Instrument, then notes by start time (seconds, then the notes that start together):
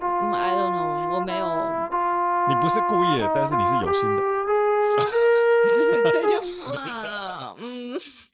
trombone
0.00 F4
1.28 E4
1.91 F4
3.19 D#4
3.50 F4
3.85 G4
4.47 G#4
5.11 A#4
6.23 G#4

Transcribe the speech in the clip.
I don't know，我没有，你不是故意的，但是你是有心的。就是这句话，嗯，